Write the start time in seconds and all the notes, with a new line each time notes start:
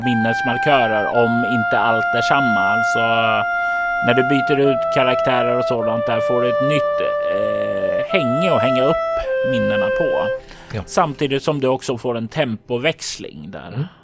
0.00 G5
1.13 F5
4.62 E5
5.77 D5
8.08 E5
9.23 C5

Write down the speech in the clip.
minnesmarkörer om inte allt är samma. Alltså när du byter ut karaktärer och sådant där får du ett nytt eh, hänge att hänga upp minnena på. Ja. Samtidigt som du också får en tempoväxling där.